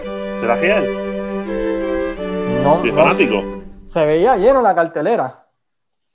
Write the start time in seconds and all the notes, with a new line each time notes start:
0.00 G3 G4 B4 D5
1.45 E4 A4 C5
1.81 G4
2.16 F#3 D4 A4 D5
2.86 G3 G4 B4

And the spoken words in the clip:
¿Será real? No, ¿De fanático? Se veía lleno la cartelera.